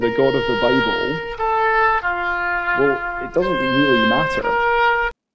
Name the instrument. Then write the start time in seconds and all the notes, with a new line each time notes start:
oboe
0.01 A#4
1.38 A4
2.02 F4
3.41 C5
4.43 A#4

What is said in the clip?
the God of the Bible, well, it doesn't really matter.